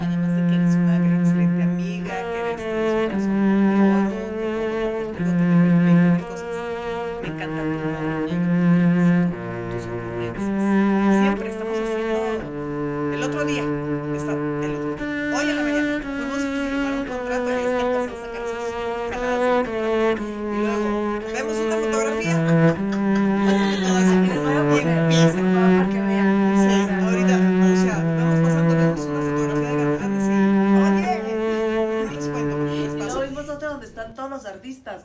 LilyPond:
\new Staff \with { instrumentName = "cello" } { \time 4/4 \tempo 4 = 58 f2 ais8 a8 g4 | a4 f4 ais4 dis4 | f4 ais,4 g4 a4 | d2~ d8 d'4 cis'8~ |
cis'8 b4 ais4 b8 a8 gis8~ | gis8 a4 e8 g4 fis8 d8 | e8 fis8 g4 fis4 e4 | d4 g4 a4 d4 | }